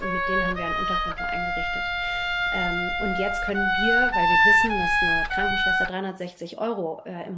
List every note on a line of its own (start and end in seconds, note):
0.00 0.55 C#5
0.55 1.13 D#5
1.17 3.52 F5
3.53 4.12 F#5
4.12 4.69 A5
4.69 5.28 G#5
5.29 5.88 F#5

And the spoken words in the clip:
Und mit denen haben wir ein Unterkonto eingerichtet. Ähm, und jetzt können wir, weil wir wissen, dass eine Krankenschwester 360 Euro äh, im